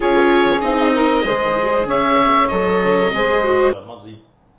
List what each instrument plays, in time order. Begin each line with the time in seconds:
0.00 bassoon C#4, viola F4, saxophone G#4, oboe C#5
0.61 bassoon C4, viola D#4, oboe D#5
0.93 saxophone A#4
1.23 bassoon G#3, viola G#4, saxophone C5
1.86 bassoon C#4, saxophone C#5, oboe E5
2.48 bassoon F#3, viola A4, oboe D#5
3.13 bassoon G#3, viola G#4, saxophone C5
3.44 viola F#4